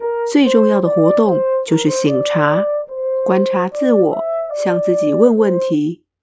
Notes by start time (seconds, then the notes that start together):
0.00 A#4
0.43 C5
0.83 D5
1.25 C5
1.68 A#4
1.87 C5
2.05 D5
2.88 C5
3.71 D5
4.10 E5
4.50 D5
5.35 C5